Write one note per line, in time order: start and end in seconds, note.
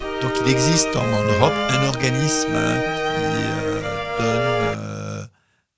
0.00 0.96 D#4
0.00 0.94 G4
0.00 0.98 A#4
0.00 1.41 D#5
0.96 1.91 G#3
0.96 1.90 G#4
0.96 1.43 C5
1.41 1.90 D5
1.41 1.89 F5
1.90 2.86 D#4
1.90 4.27 A#4
1.90 3.81 D#5
1.90 3.82 G5
2.86 3.79 D#3
3.79 4.74 A#3
3.79 4.74 D5
3.79 4.74 F5
4.27 4.74 G#4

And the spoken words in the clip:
Donc il existe en, Europe un organisme hein, qui euh, donne euh,